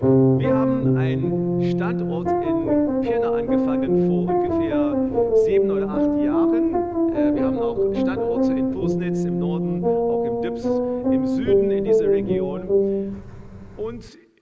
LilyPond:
\new Staff \with { instrumentName = "tuba" } { \time 4/4 \tempo 4 = 147 c4 c'4 c4 f4~ | f4. f'8 e'8 d'8 c'8 ais8~ | ais8 c'4 f4 f'8 e'8 d'8 | c'8 ais8 a8 g4 d'4 e'8~ |
e'8 f'8 e'8 d'8 c'8 ais8 g8 c'8 | ais8 c'4 f2~ f8 | ais2 b4 c'4 | g4 a8 g8 fis4 g4 | }